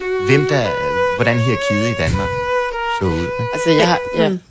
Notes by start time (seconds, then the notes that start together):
0.00 F#4
0.63 B4
1.19 C#5
2.12 B4
2.71 A#4
3.03 B4